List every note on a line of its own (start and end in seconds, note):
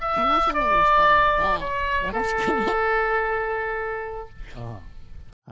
0.00 0.53 E5
0.53 1.59 D5
1.59 2.12 C#5
2.12 4.29 A4